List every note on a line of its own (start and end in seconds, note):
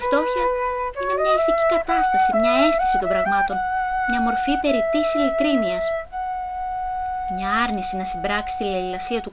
0.00 0.92 B4
0.95 1.17 C#5
1.17 1.37 D#5
1.37 1.83 E5
1.86 2.33 F#5
2.33 2.78 E5
2.78 3.02 F#5
3.04 3.25 E5
3.25 3.48 G5
3.49 4.65 F#5
4.65 6.04 E5
6.04 9.29 F#5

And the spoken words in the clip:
φτώχεια είναι μια ηθική κατάσταση, μια αίσθηση των πραγμάτων, μια μορφή περιττής ειλικρίνειας. Μια άρνηση να συμπράξει τη λαϊλασία του